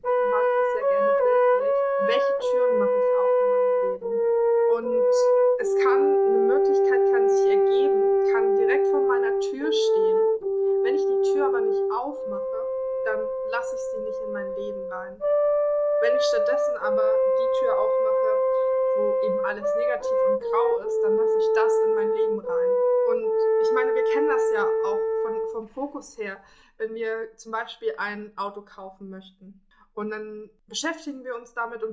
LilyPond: \new Staff \with { instrumentName = "horn" } { \time 4/4 \tempo 4 = 75 b'4 cis''8 b'8 cis''4 b'4~ | b'4 ais'4 b'4 g'4~ | g'1 | a'4 g'2 c''4~ |
c''2. d''4~ | d''4 c''2.~ | c''8 d''8 c''8 ais'8 a'2 | b'4 a'2. | }